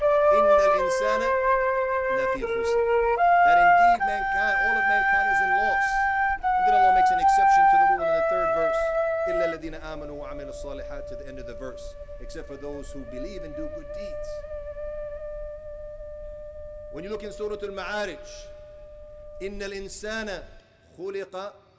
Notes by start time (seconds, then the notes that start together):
0.00 D5
0.78 C5
2.41 A#4
3.17 F5
3.99 G5
6.40 F#5
7.19 G5
7.97 E5
9.56 D5